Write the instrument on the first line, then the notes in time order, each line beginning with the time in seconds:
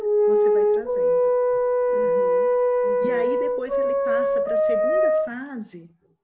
horn
0.00 G#4
0.84 B4
3.67 C#5
4.46 D#5